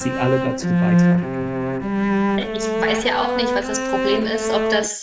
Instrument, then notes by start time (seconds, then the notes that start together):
cello
0.00 C4
0.63 F3
1.22 C3
1.80 G3
2.42 A3
3.02 B3
3.63 C4
4.22 A3